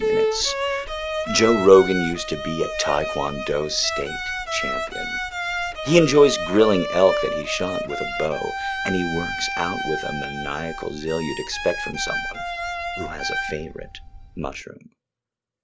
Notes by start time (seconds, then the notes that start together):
0.00 A4
0.44 C#5
0.87 D#5
1.26 E5
1.72 F#5
2.14 D#5
3.82 E5
4.05 F#5
4.46 E5
4.91 F#5
5.31 F5
5.75 D#5
6.58 D5
7.44 D#5
7.89 F5
8.30 G5
11.06 A#5
11.51 G#5
11.93 G5
12.34 F5
13.17 G5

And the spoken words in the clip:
minutes. Joe Rogan used to be a Taekwondo state champion. He enjoys grilling elk that he shot with a bow, and he works out with a maniacal zeal you'd expect from someone who has a favorite mushroom.